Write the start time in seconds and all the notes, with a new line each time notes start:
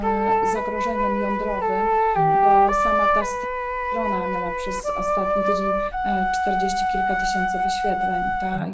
0.02 A4
0.54 B4
1.61 A4
2.14 G4
2.68 D5
3.20 B4
4.83 D5
5.91 F#5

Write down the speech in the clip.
zagrożeniem jądrowym, mhm. bo sama ta strona miała przez ostatni tydzień 40 e, kilka tysięcy wyświetleń. Ta mhm.